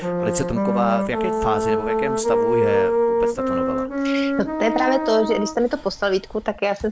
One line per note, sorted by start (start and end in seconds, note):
0.00 0.53 F3
0.53 1.09 G3
1.11 2.22 A3
2.22 3.33 A#3
3.35 3.88 C4
3.88 4.44 C#4
4.44 5.56 D#4